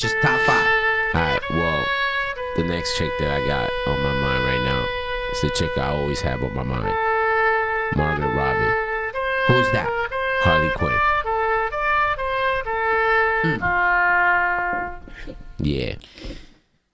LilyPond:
\new Staff \with { instrumentName = "oboe" } { \time 4/4 \tempo 4 = 128 a'2~ a'8 b'8 cis''4~ | cis''4 b'2.~ | b'1~ | b'2~ b'8 a'4.~ |
a'4 gis'8 a'2 c''8~ | c''4 ais'8 c''4. d''4 | a'4 d''4 c''4 a'4~ | a'4 f'2. | }